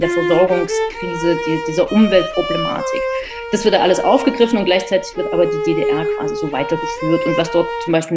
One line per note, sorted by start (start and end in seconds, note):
0.00 0.47 F4
0.49 0.67 G4
0.67 0.91 A4
0.93 1.86 A#4
1.88 2.33 D#5
2.33 2.77 D5
2.77 3.23 C5
3.29 5.14 A#4
5.14 6.51 G#4
6.51 6.98 A#4
6.98 7.43 C5
7.43 7.90 A#4